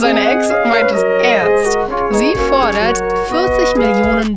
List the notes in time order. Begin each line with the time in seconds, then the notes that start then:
0.00 C4 G#4 D#5 G#5
0.23 F#5
0.48 C#4 F5
0.70 A#4 C#5
0.81 B4
0.93 F#3 A#4 D#5
1.40 G#3 G#4 C5
1.64 F#4 A#4
1.87 C#4 F4 G#4 C#5
2.10 B3 D#4
2.34 A#3 C#4 F#4
2.57 G#3 G#4
2.79 F#3 F#4 A#4
3.29 B3 B4 D#5
3.75 G#3 G#4 F5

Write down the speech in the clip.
seine Ex meint es ernst. Sie fordert 40 Millionen